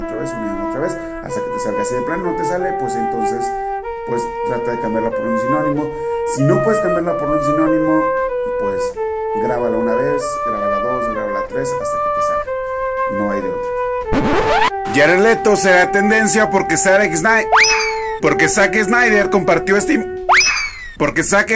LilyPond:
\new Staff \with { instrumentName = "flute" } { \time 4/4 \tempo 4 = 94 e'2 b'4. a'8 | g'2 ais'2 | c''4 ais'4 dis''4 d''4 | c''4 b'4 a'4 b'4 |
d''4. c''8 b'8 d''4 c''8~ | c''4 b'4 a'4 g'4~ | g'2. a'4~ | a'8 g'8 fis'2. | }